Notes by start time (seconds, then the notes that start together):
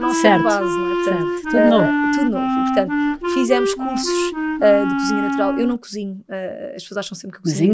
0.00 E4
0.57 F4
1.42 D#4
1.74 D4
2.31 C4
2.86 D4
3.21 F4
3.47 G4
3.76 C4
4.03 F4
4.31 D#4
4.58 C#4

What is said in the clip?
nossa certo. base, não é? Portanto, certo. Tudo uh, novo. Tudo novo. E portanto, fizemos cursos uh, de cozinha natural. Eu não cozinho, uh, as pessoas acham sempre que eu cozinho.